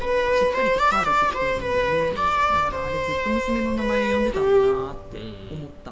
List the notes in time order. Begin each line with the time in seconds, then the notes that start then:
0.00 B4
0.53 C5
0.79 D5
0.91 E5
1.04 D5
1.33 C5
1.60 B4
2.16 D5
2.71 C5
3.77 B4
4.33 G4